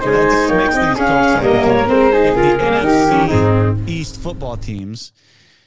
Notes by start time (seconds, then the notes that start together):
0.00 G#3 D#4 C5 G#5
0.47 A#3 C#5 G5
0.73 C4 D#5
0.94 C#4 G#4 F5
1.40 G3 A#3 A#4 D#5
1.67 C#5
1.87 G#3 C4 C5
2.12 D#4 G#4
2.34 C#3 F4 A#4
2.60 A#3
2.79 D#3 D#4 G4
3.09 C#4
3.27 G#2 C4 D#4 G#4